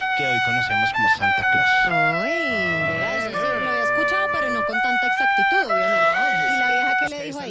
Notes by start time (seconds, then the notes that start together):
0.00 F#5
0.69 G5
0.93 A5
1.20 G5
1.42 F#5
1.90 F5
2.13 E5
3.33 D5
4.72 F#5
5.17 G5
5.68 E5
6.13 F#5